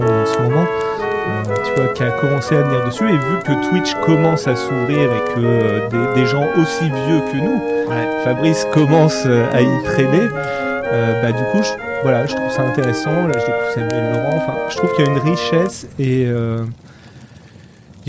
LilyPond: <<
  \new Staff \with { instrumentName = "trumpet" } { \time 4/4 \tempo 4 = 122 a'4 cis''4 dis''4 e''4 | fis''4 d''4 e''4 fis''4 | e''4 fis''8 e''8 d''4 dis''4 | f''4 g''4 gis''2 |
g''4 gis''2 ais''4 | gis''4 f''4 g''4 gis''4 | f''8 g''8 gis''4 g''4 f''4 | g''2 f''8 dis''8 d''4 | }
  \new Staff \with { instrumentName = "horn" } { \time 4/4 e'4 a'2 b'4 | cis''4 b'4 a'8 g'8 fis'4 | b'4 fis'4. gis'8 ais'4 | gis'4 ais'4 gis'4 ais'4~ |
ais'4 c''4 dis''4 cis''4 | c''4 cis''2 c''4 | cis''4 c''4 ais'8 c''8 d''4 | dis''4. d''8 c''4 ais'4 | }
  \new Staff \with { instrumentName = "trombone" } { \time 4/4 cis'4 e'4 fis'4 b4 | fis'2 e'4 d'4~ | d'4 cis'4 b4 ais4 | c'4 cis'4 dis'4 ais4 |
dis'2 gis'4. g'8 | gis'2 ais'4 dis'4 | ais'4 dis'8 f'8 g'8 gis'8 ais'4~ | ais'4 dis'4 f'2 | }
  \new Staff \with { instrumentName = "tuba" } { \time 4/4 a2 gis8 fis8 gis4 | ais4 b4 cis'4 d'4 | gis4 ais4 b4 g4 | gis4 ais4 c'4 d'4 |
dis'4 gis4 c'4 cis'8 dis'8 | gis4 cis'8 c'8 ais4 gis4 | ais4 c'8 d'8 dis'4 ais4 | dis'8 d'8 c'8 ais8 a4 ais4 | }
>>